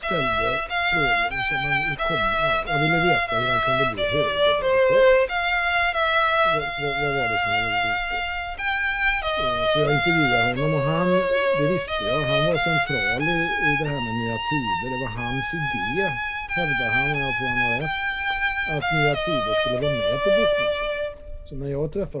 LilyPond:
\new Staff \with { instrumentName = "violin" } { \time 4/4 \tempo 4 = 91 e''4 f''4 g''4 e''4 | f''4 e''4 d''4 c''4 | f''4 e''4 f''2~ | f''4 g''4 dis''4 f''4 |
cis''2 dis''4 f''8 fis''8 | gis''4 ais''2 gis''4~ | gis''4 g''4 gis''4 g''4~ | g''8 f''8 dis''4 d''2 | }